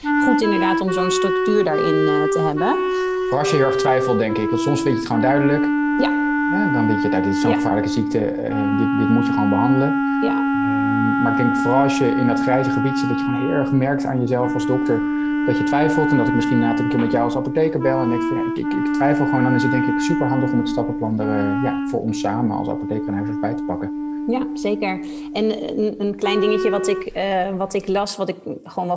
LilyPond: \new Staff \with { instrumentName = "clarinet" } { \time 4/4 \tempo 4 = 71 d'8 e'8 fis'4 g'4 fis'4 | g'4 e'4 d'2~ | d'2 cis'2~ | cis'1~ |
cis'4 d'2.~ | d'4 e'4 d'2~ | d'4 cis'4 d'2~ | d'2. fis'4 | }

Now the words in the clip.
goed inderdaad om zo'n structuur daarin te hebben. Voor als je heel erg twijfelt, denk ik. Want soms vind je het gewoon duidelijk. Dan weet je, dat dit is zo'n ja. gevaarlijke ziekte, dit, dit moet je gewoon behandelen. Ja. Ehm, maar ik denk vooral als je in dat grijze gebied zit, dat je gewoon heel erg merkt aan jezelf als dokter dat je twijfelt en dat ik misschien na een keer met jou als apotheker bel en denk van ja, ik, ik, ik twijfel gewoon, dan is het denk ik super handig om het stappenplan er uh, ja, voor ons samen als apotheker en huisarts bij te pakken. Ja, zeker. En een, een klein dingetje wat ik, uh, wat ik las, wat ik gewoon wel